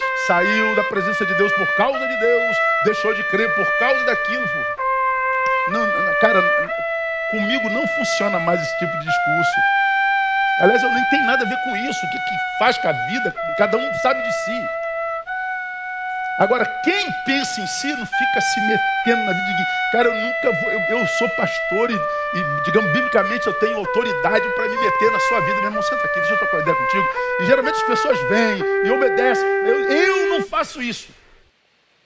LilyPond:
\new Staff \with { instrumentName = "trumpet" } { \time 4/4 \tempo 4 = 63 c''4 d''4 e''4 d''4~ | d''4 c''4 d''4 e''4~ | e''4. f''8 g''2 | fis''2 e''2 |
fis''2. g''4 | fis''4 e''2 d''4~ | d''4 b'4 c''4 d''4 | c''8 b'8 a'8 b'8 g'2 | }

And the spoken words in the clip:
saiu da presença de Deus por causa de Deus, deixou de crer por causa daquilo. Não, cara, comigo não funciona mais esse tipo de discurso. Aliás, eu nem tenho nada a ver com isso. O que, que faz com a vida? Cada um sabe de si. Agora, quem pensa em si não fica se metendo na vida de ninguém. Cara, eu nunca vou. Eu, eu sou pastor e, e, digamos, biblicamente eu tenho autoridade para me meter na sua vida. Meu irmão, senta aqui, deixa eu trocar uma ideia contigo. E geralmente as pessoas vêm e obedecem. Eu, eu não faço isso.